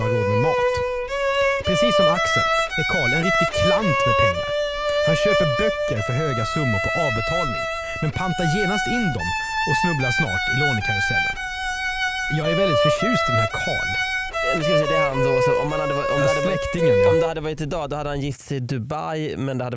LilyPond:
\new Staff \with { instrumentName = "violin" } { \time 4/4 \tempo 4 = 111 b'2 cis''4 d''4 | e''4 fis''4 e''8 d''8 cis''4 | d''2. e''4~ | e''2. fis''4~ |
fis''4 a''4. g''8 fis''4 | g''4 fis''2 d''4 | e''4 fis''4. e''8 d''8 cis''8 | b'4 cis''2 b'4 | }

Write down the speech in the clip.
att ha råd med mat. Precis som Axel är Karl en riktig klant med pengar. Han köper böcker för höga summor på avbetalning, men pantar genast in dem och snubblar snart i lånekarusellen. Jag är väldigt förtjust i den här Karl. Nu ska vi se, det är han då. Så om, man hade, varit- om, det hade varit, ja. om det hade varit idag då hade han gift sig i Dubai men det hade